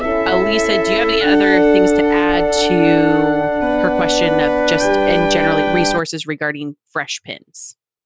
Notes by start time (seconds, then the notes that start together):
0.00 C#4 E4 A4 E5
1.20 D4 F#5
3.60 B3 B4
4.79 G3 G5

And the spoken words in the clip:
Elisa, do you have any other things to add to her question of just and generally resources regarding fresh pins?